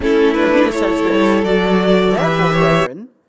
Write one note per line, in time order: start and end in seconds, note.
0.00 1.08 A3
0.00 0.36 C#4
0.00 0.75 E4
0.00 0.34 A4
0.34 0.72 D4
0.34 0.70 B4
0.72 1.45 E4
0.72 2.19 A4
0.72 1.44 C#5
1.09 1.43 G3
1.43 2.15 F#3
1.43 2.17 F#4
1.43 2.16 D5
2.16 2.87 E3
2.16 2.87 G4
2.16 2.53 B4
2.16 2.87 E5
2.53 2.87 C#5